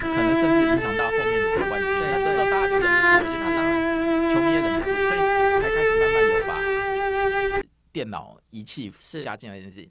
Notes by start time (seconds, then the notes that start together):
0.01 E4
0.77 A4
1.61 G4
2.81 F4
3.21 E4
4.82 G4
5.61 A4
6.41 G4